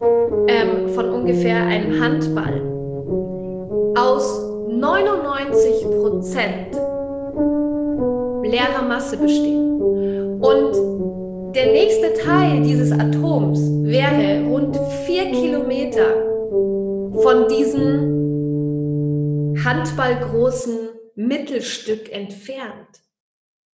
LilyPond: \new Staff \with { instrumentName = "tuba" } { \time 4/4 \tempo 4 = 98 ais8 gis8 fis4 f4 dis4 | cis4 fis4 gis2 | cis'4 a8 gis8 fis4 cis'4 | d'4 b4 cis'4 d'4 |
g4 a8 g8 fis4 a4 | d2. d'4 | cis'4 b4 a4 g4 | a4 d2. | }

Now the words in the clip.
ähm, von ungefähr einem Handball aus 99 Prozent leerer Masse bestehen. Und der nächste Teil dieses Atoms wäre rund vier Kilometer von diesen handballgroßen Mittelstück entfernt.